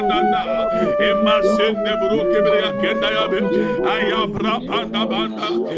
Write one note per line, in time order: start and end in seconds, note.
0.00 0.43 F#5
0.45 0.84 E5
0.84 1.70 D5
1.73 2.16 E5
2.17 2.59 D5
2.59 3.41 C#5
3.41 4.27 B4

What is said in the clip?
de bro kebri yakenda ya be aya bra pa da banda